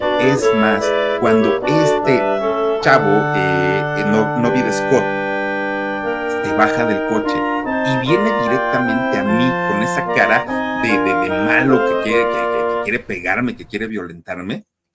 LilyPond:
<<
  \new Staff \with { instrumentName = "clarinet" } { \time 4/4 \tempo 4 = 149 d''4 cis''4 d''4 cis''4 | d''4 e''2 fis''4~ | fis''2. g''4~ | g''1~ |
g''2 ais''4 a''4 | ais''4 g''2 a''4~ | a''4 ais''4 gis''4. f''8 | g''4 f''8 dis''8 d''2 | }
  \new Staff \with { instrumentName = "clarinet" } { \time 4/4 fis'8 gis'8 a'4 b'4 a'8 g'8 | fis'4 b'4 a'2~ | a'2. b'4~ | b'2. ais'4~ |
ais'2. c''4 | d''2 c''2~ | c''4 d''4 dis''4 ais'4~ | ais'4 c''4 ais'2 | }
  \new Staff \with { instrumentName = "trombone" } { \time 4/4 d'4 e'2. | d'2 cis'4 d'4~ | d'1~ | d'1 |
dis'2 f'4 dis'4 | f'2 e'4 f'4~ | f'2 dis'4 f'4 | dis'4 c'4 f'2 | }
  \new Staff \with { instrumentName = "tuba" } { \time 4/4 b4 a4 gis4 a8 ais8 | b8 a8 g4 a4 d4~ | d2. g4~ | g2. ais4 |
dis'2 d'4 c'4 | ais2 c'4 f4~ | f4 ais4 c'4 d'4 | dis'4 a4 ais2 | }
>>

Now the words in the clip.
Es más, cuando este chavo, eh, eh no, de Scott, se baja del coche y viene directamente a mí con esa cara de, de, malo que quiere, que, que, quiere pegarme, que quiere violentarme,